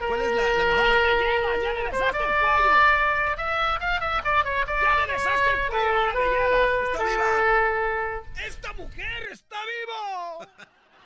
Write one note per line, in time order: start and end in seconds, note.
0.00 1.90 A#4
1.92 2.12 C5
2.12 3.37 D5
3.37 3.79 E5
3.80 4.00 F5
4.00 4.21 E5
4.24 4.44 D5
4.44 4.65 C#5
4.67 5.07 D5
5.07 5.71 C#5
5.72 6.14 A4
6.14 6.98 B4
6.98 8.25 A4